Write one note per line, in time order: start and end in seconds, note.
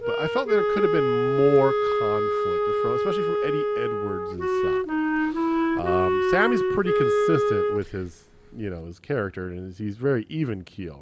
0.00 0.45 A#4
0.45 4.36 G#4
4.37 4.84 F#4
4.84 5.32 D#4
5.32 5.81 E4
5.82 6.79 F#4
6.83 7.80 G#4